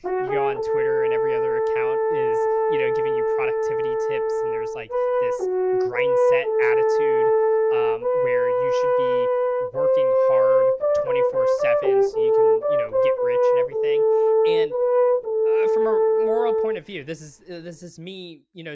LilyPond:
\new Staff \with { instrumentName = "horn" } { \time 4/4 \tempo 4 = 114 fis'8 gis'8 a'2.~ | a'1~ | a'4~ a'16 b'4 fis'4 b'8.~ | b'16 a'2. b'8.~ |
b'2~ b'8 c''4.~ | c''8 d''8 b'8 c''8 d''8 g'8 a'4 | d''8 c''8 b'4 a'2 | b'4 a'2. | }